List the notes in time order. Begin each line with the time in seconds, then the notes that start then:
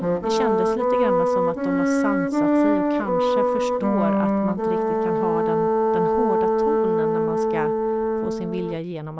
0.00 F3
0.21 A3
0.77 B3
1.55 C#4
2.31 D4
3.04 B3
3.80 G3
4.56 A3